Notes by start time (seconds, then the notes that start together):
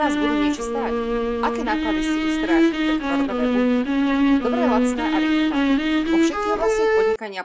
0.00 D4
0.58 A#3
1.66 D#4
2.47 E4
2.71 D#4
2.99 C#4
3.29 B3
3.85 C#4
4.40 B3
4.98 D#4
5.52 C#4
5.77 D#4
6.05 E4
6.32 G#4
6.61 A4